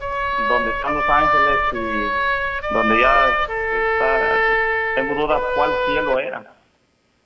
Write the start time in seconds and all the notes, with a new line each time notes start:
0.00 C#5
0.85 D5
1.74 C#5
2.62 D5
3.48 A4
5.29 B4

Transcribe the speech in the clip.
donde están los ángeles y donde ya está, tengo dudas cuál cielo era.